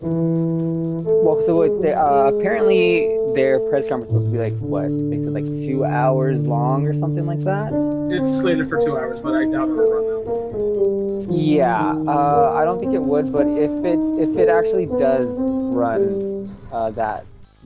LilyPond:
\new Staff \with { instrumentName = "tuba" } { \time 4/4 \tempo 4 = 117 e2 a4 gis8 fis8 | gis4 a2. | a,4 d2.~ | d2. d'4 |
c'4 ais4 dis'4 a4 | ais8 gis8 g4 f4 dis4 | ais4 c'4 d'4 dis'4 | a4 b4 c'4 g4 | }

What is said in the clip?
well. So what? They, uh, apparently, their press conference was supposed to be like what they said, like two hours long or something like that. It's slated for two hours, but I doubt it'll run out. Yeah, uh, I don't think it would, but if it if it actually does run uh, that